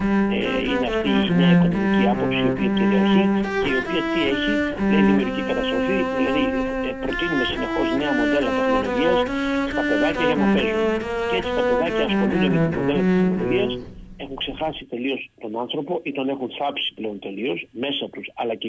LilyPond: \new Staff \with { instrumentName = "cello" } { \time 4/4 \tempo 4 = 139 g4 c'8 b8 a8 g8 f4 | g4 c4 g2 | g'8 f'8 e'4 d'4 g4 | c'1~ |
c'8 f'4 e'4 d'4 c'8~ | c'8 b4 cis'4 d'4 b8 | g8 a4 ais4 b4 a8 | g8 fis8 e8 cis8 fis4 b,4 | }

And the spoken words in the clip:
Ε, είναι αυτή η νέα οικονομική άποψη η οποία κυριαρχεί και η οποία τι έχει, λέει δημιουργική καταστροφή, δηλαδή ε, προτείνουμε συνεχώς νέα μοντέλα τεχνολογίας στα παιδάκια για να παίζουν. Και έτσι τα παιδάκια ασχολούνται με τη μοντέλα της τεχνολογίας, έχουν ξεχάσει τελείως τον άνθρωπο ή τον έχουν θάψει πλέον τελείως μέσα τους αλλά και